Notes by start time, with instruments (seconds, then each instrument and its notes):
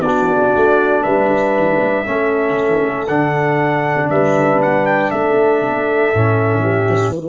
0.00 tuba B3, trombone D4, horn F#4, trumpet D5
0.55 tuba A3
1.02 tuba G3, horn B4, trumpet E5
2.05 tuba A3, trombone C#4, horn A4
3.07 tuba D3, trombone D4, trumpet F#5
4.09 tuba G3, horn B4, trumpet E5
4.61 trumpet F#5
4.85 trumpet G5
5.10 tuba A3, horn A4, trumpet E5
6.14 tuba A2, trombone C#4
6.62 horn G4